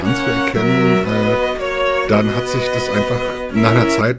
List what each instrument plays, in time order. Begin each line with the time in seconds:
0.00 cello A#3, viola C#4, violin C#5 F#5
0.54 cello F#3, viola F#4, violin A#4 E5
1.03 cello B3, violin B4 D#5
1.56 cello A#3, violin C#5
2.09 cello B3, violin B4 D#5
3.49 cello C#4, viola E4, violin A#4 E5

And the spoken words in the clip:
anzuerkennen, äh, dann hat sich das einfach nach einer Zeit